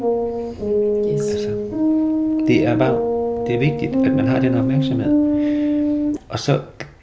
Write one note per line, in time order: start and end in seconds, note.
0.00 0.56 A#3
0.60 1.71 G#3
1.71 2.82 D#4
2.83 3.91 A#3
3.91 5.02 C4
5.02 6.13 D4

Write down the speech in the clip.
Yes. Altså, det er bare, det er vigtigt, at man har den opmærksomhed og så